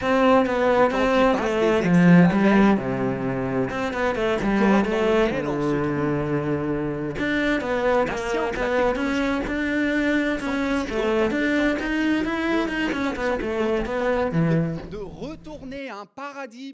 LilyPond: \new Staff \with { instrumentName = "cello" } { \time 4/4 \tempo 4 = 130 c'4 b4 c'4 a4 | f4 g4 c2 | c'8 b8 a8 g4 a4 d8~ | d2.~ d8 d'8~ |
d'8 b4 ais4 b4 cis'8~ | cis'8 d'2 cis'4 a8~ | a8 d'4 dis'4 e'4 dis'8 | cis'8 b8 a4 b4 e4 | }